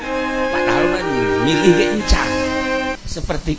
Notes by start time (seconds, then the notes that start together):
0.00 C4 D#4 C5 G#5
0.51 D4 F4
0.97 D#4 G4 A#4 G5
1.48 D4 F4
1.97 C4 D#4 C5 G#5
2.49 G5